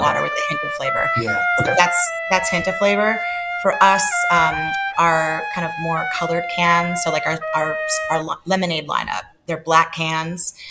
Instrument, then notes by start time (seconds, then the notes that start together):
trumpet
0.00 D5
0.83 E5
1.26 F5
1.66 G5
1.85 F5
2.05 E5
2.86 F5
3.71 G#5
4.11 F5
4.51 G5
4.93 G#5
5.96 F#5
6.16 F5
7.40 D#5